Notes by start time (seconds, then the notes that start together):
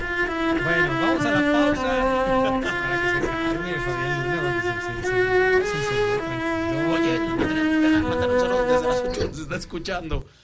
0.00 F4
0.27 E4
0.58 F4
0.87 E4
1.16 D4
1.75 C4
2.62 F4
3.26 E4
3.55 F4
5.03 F#4
5.61 G#4
6.19 E4
7.42 D#4
8.01 B3